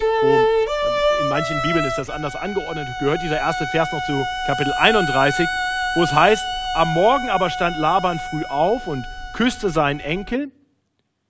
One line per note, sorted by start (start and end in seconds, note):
0.00 0.66 A4
0.66 1.34 D5
1.34 2.03 E5
2.07 10.34 F#5